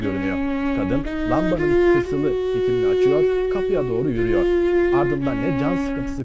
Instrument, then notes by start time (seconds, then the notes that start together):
viola
0.00 C#4
1.04 D#4
1.58 F4
2.05 F#4
4.16 F4
5.20 C#4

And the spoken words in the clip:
görünüyor. Kadın lambanın kısılı fitilini açıyor, kapıya doğru yürüyor. Ardından ne can sıkıntısı